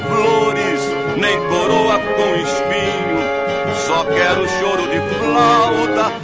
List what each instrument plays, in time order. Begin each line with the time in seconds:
0.00 tuba C#3, trombone C#4, horn G#4, trumpet F5
1.20 tuba C#4, trombone F4, trumpet D#5
1.41 trumpet C#5
1.59 tuba C4, trombone D#4, trumpet D#5
2.01 tuba G#3, trombone G#4, horn C5
2.41 tuba C#4, horn C#5, trumpet F5
4.03 tuba A3, trombone C#4, trumpet F#5
4.23 tuba G#3
4.43 tuba F#3, trombone F#4, trumpet A5
4.63 trumpet G#5
4.84 tuba C#4, trombone G#4
5.06 horn B4
5.22 tuba D4, trombone F4, horn A#4
5.64 tuba D#4, trombone F#4, trumpet F#5
5.84 trombone G#4, horn C5